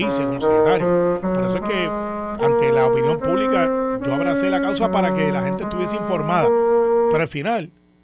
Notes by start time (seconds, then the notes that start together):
0.00 C#3
0.40 D#3
0.78 F3
1.22 F#3
1.60 G#3
2.38 A#3
3.20 C4
3.99 C#4
4.80 F#3
5.60 G#3
6.39 A#3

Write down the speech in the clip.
hice como secretario. Por eso es que ante la opinión pública yo abracé la causa para que la gente estuviese informada. Pero al final